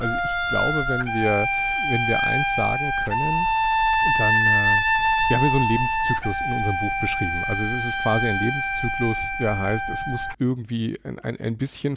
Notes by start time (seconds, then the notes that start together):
0.00 F5
1.05 G5
3.09 A5
6.22 G5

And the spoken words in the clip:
Also ich glaube, wenn wir, wenn wir eins sagen können, dann, äh, wir haben ja so einen Lebenszyklus in unserem Buch beschrieben. Also es ist quasi ein Lebenszyklus, der heißt, es muss irgendwie ein, ein, ein bisschen